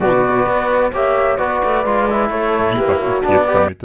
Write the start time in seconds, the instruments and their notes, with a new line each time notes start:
0.00 cello B2, trombone F#4, horn B4, flute D5
0.45 cello B3
0.92 cello A#3, trombone G4, horn C#5, flute E5
1.36 cello B3, trombone F#4, horn B4, flute D5
1.64 cello A3
1.85 cello G#3, trombone F4
2.10 trombone E4
2.30 cello A3, horn A4, flute C#5
2.76 cello A#3, horn G4, flute B4
2.99 horn F#4, flute C#5
3.22 cello B3, trombone D4, flute D5
3.45 trombone G4, horn B4